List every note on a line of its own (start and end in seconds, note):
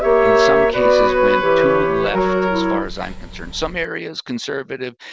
0.00 0.74 A#3
0.00 0.71 G4
0.00 0.72 C#5
0.00 0.71 E5
0.71 1.42 B3
0.71 1.40 F#4
0.71 2.12 B4
0.71 1.07 D5
1.07 2.84 C#5
1.40 2.12 E3
1.40 2.10 G4
2.10 2.83 F#3
2.10 2.46 F#4
2.10 2.83 A#4
2.49 2.85 E4